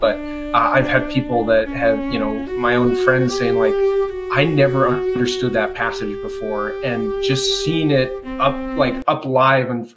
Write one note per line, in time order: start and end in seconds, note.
0.02 1.64 D4
1.64 2.47 C#4
2.47 3.29 F#4
3.29 4.09 G4
4.09 5.73 F#4
5.77 8.23 G4
8.23 9.02 C4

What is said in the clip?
But uh, i've had people that have you know my own friends saying like i never understood that passage before and just seeing it up like up live and,